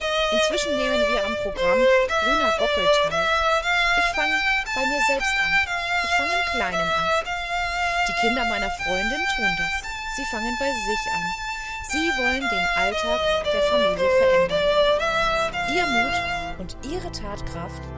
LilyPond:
\new Staff \with { instrumentName = "violin" } { \time 4/4 \tempo 4 = 116 dis''4 d''2 c''4 | e''4 d''4 e''4 f''4 | g''4 a''4 g''4 f''4~ | f''4 e''4 f''2~ |
f''4 g''2 a''4~ | a''2. g''4 | f''4 dis''4 d''4 c''4 | d''4 e''4 f''2 | }